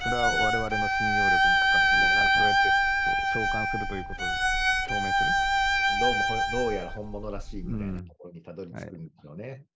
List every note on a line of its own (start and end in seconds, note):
0.00 0.69 F#5
0.69 4.18 G5
4.18 4.87 F#5
4.87 6.97 G5